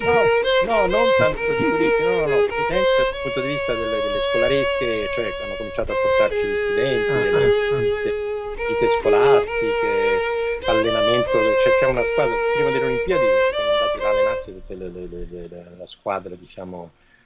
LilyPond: \new Staff \with { instrumentName = "violin" } { \time 4/4 \tempo 4 = 133 ais'4 c''8 ais'8 c''4 ais'4~ | ais'4 gis'8 ais'8 c''4 cis''4~ | cis''1~ | cis''4 c''4 gis'2~ |
gis'2. ais'4 | gis'4 ais'2~ ais'8 c''8 | d''4 c''4. ais'4.~ | ais'4 c''4 d''4 c''4 | }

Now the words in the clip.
No, No, non tanto di turisti, no, no, no, presente dal punto di vista delle, delle scolaresche, cioè hanno cominciato a portarci gli studenti, ah, le ah, gite, gite, scolastiche, allenamento, c'è, c'è, una squadra, prima delle Olimpiadi sono andati là a allenarsi tutte le, le, le, la squadra, diciamo,